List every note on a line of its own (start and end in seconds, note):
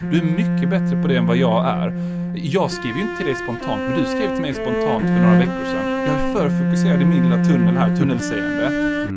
0.01 2.70 F3
2.70 3.60 F4
3.60 4.51 C4
4.53 4.99 A3
5.01 5.45 F3
5.45 6.36 C4
6.38 8.18 F3
8.18 9.09 D4